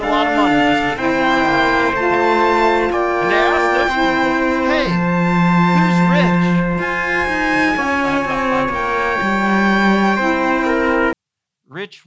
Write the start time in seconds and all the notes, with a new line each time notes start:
0.00 D4 A4 F5
0.96 C4 E4 C5 G5
1.45 A#3
1.92 A3 F4 A5
2.91 A#3 D5 G5
3.88 C4 E4 C5
4.85 F3 F4 A5
6.78 F4 G#5
7.27 D#4
7.76 C#4 C#5
8.25 C4
8.69 A#3 G5
9.21 G3
10.16 C4 E4 C5
10.66 A#4